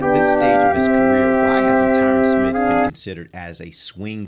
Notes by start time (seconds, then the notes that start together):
0.00 B3 D4 G4 G5
0.38 F5
0.72 C4 E5
2.52 D4 G#4 F5